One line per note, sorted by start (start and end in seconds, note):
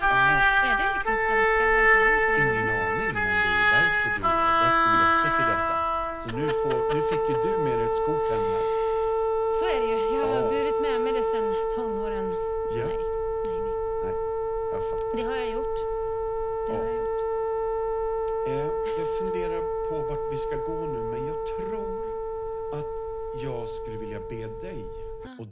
0.00 1.04 G4
1.04 3.13 A4
3.13 4.19 G#4
4.22 6.32 E4
6.32 25.26 A4